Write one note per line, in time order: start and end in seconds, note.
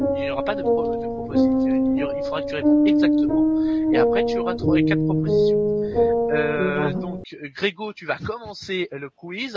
0.00 0.63 C#4
0.63 1.29 A#3
1.33 1.96 C4
1.96 2.61 C#4
2.61 3.27 D4
3.29 3.93 D#4
3.93 4.59 A#3
4.62 5.25 D#3
5.25 5.91 G#3
5.94 6.57 A#3
6.57 7.23 F#3